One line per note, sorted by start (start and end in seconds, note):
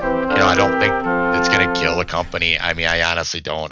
0.00 0.25 E3
0.00 2.05 C4
0.00 0.25 G4
0.00 0.52 C5
0.28 0.51 D3
0.28 0.53 F4
0.51 0.77 E3
0.51 1.03 G4
0.51 1.02 A#4
0.78 1.03 C3
1.02 2.06 F3
1.02 2.05 F4
1.02 2.04 A4